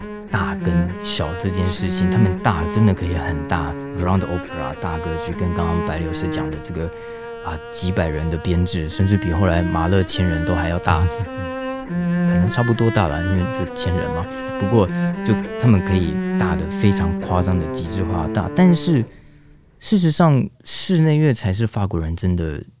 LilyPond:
\new Staff \with { instrumentName = "cello" } { \time 4/4 \tempo 4 = 101 gis8 g8 f8 gis8 ais8 gis8 fis4 | gis4 cis2 cis'8 c'8 | ais4 gis4 dis4 ais4~ | ais2. dis'4~ |
dis'4 d'4 ais4 c'4 | f4 f'8 e'8 d'8 c'8 b4 | c'4 f8 g8 a8 g8 fis4 | g4 c4 a,4 d4 | }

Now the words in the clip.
大跟小这件事情，他们大真的可以很大，Grand Opera 大歌剧，跟刚刚白柳师讲的这个 啊几百人的编制，甚至比后来马勒千人都还要大，嗯，可能差不多大了，因为就千人嘛。不过就他们可以大的非常夸张的极致化大，但是事实上室内乐才是法国人真的